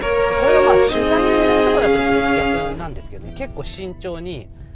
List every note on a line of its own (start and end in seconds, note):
0.00 0.90 A#3
0.00 0.91 A#4
0.00 0.46 A#4
0.00 0.88 C#5
0.46 0.89 F#4
0.88 1.81 C4
0.88 1.79 D#4
0.88 2.74 G#4
0.88 1.79 D#5
1.79 2.70 C#4
1.79 2.74 C#4
1.79 2.73 F5